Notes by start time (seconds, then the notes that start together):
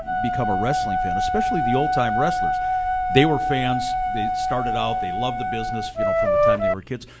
0.00 F#5
5.94 E5
6.25 D5
6.59 E5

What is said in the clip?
become a wrestling fan? Especially the old time wrestlers. They were fans. They started out. They loved the business. You know, from the time they were kids.